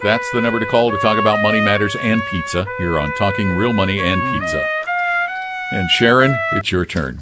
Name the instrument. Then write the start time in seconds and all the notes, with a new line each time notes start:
trumpet
0.00 B4
0.87 C#5
1.31 D#5
1.75 C#5
2.65 B4
3.97 C#5
4.40 D#5
4.86 F5
5.27 F#5
6.19 E5